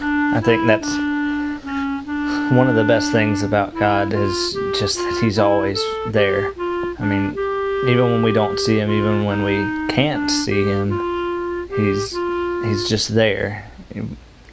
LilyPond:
\new Staff \with { instrumentName = "clarinet" } { \time 4/4 \tempo 4 = 149 d'4 e'4 d'2 | cis'4 d'2.~ | d'4~ d'16 e'4 f'4 g'8.~ | g'16 f'4 e'4 a'4 g'8.~ |
g'16 f'4 d'4 g'4.~ g'16~ | g'2 f'4 dis'4~ | dis'4 d'4 g'4 f'4~ | f'4 g'4 f'2 | }